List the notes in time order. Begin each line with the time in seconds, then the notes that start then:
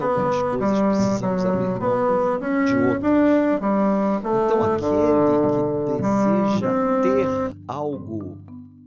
0.00 B3
0.59 G3
1.21 F#3
1.79 B3
2.40 C#4
3.02 D4
3.60 G3
4.23 A3
4.80 D3
6.01 G3
6.60 C4